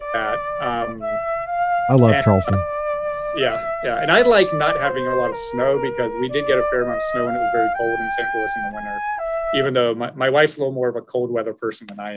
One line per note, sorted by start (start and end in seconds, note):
0.00 0.96 D5
1.00 1.46 E5
1.46 1.94 F5
1.96 2.43 E5
2.43 3.39 D5
3.39 3.88 E5
3.91 4.08 F5
4.08 4.33 E5
4.37 4.84 D5
4.84 5.31 C5
5.31 6.28 A#4
6.28 6.77 D5
6.78 7.26 D#5
7.26 7.74 F5
7.74 8.71 G5
8.72 9.18 G#5
9.18 9.66 E5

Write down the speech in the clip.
that. Um, I love and- Charleston. yeah, yeah, and I like not having a lot of snow because we did get a fair amount of snow when it was very cold in St. Louis in the winter. Even though my, my wife's a little more of a cold weather person than I